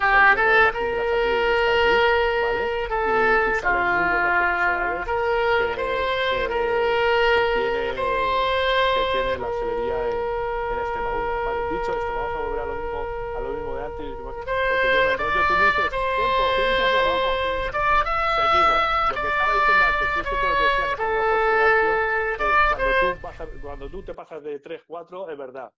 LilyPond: \new Staff \with { instrumentName = "oboe" } { \time 4/4 \tempo 4 = 83 g'8 a'8 ais'2. | a'4 f'2 ais'4 | c''4 ais'2 c''4~ | c''4 ais'2.~ |
ais'1 | c''4 d''4 c''2~ | c''8 d''8 e''4. d''4. | cis''4 a'2 d''8 c''8 | }